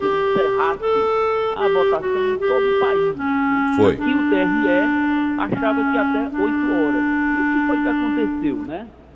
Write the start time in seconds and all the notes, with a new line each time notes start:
0.00 G4
0.79 A4
1.58 G4
1.98 F#4
2.38 G4
3.14 C#4
3.97 D4
5.51 C#4
6.30 D4